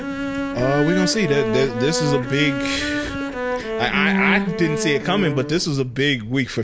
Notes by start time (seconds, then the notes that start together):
0.00 C#4
0.60 D4
1.13 A3
1.67 B3
2.24 C#4
2.79 D4
3.08 C#4
3.33 B3
3.62 A3
3.92 G3
4.46 A3
5.00 D3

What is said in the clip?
Uh, we're gonna see that, that this is a big. I, I I didn't see it coming, but this was a big week for